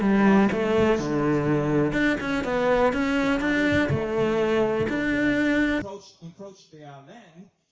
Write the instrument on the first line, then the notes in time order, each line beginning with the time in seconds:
cello
0.00 G3
0.52 A3
0.98 D3
1.92 D4
2.20 C#4
2.44 B3
2.92 C#4
3.40 D4
3.89 A3
4.88 D4